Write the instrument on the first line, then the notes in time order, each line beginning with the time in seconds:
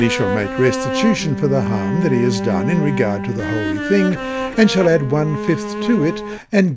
cello
0.00 B3
0.42 C4
1.18 G3
3.39 D#4
3.75 D4
4.14 C4
4.53 A#3
4.90 G#3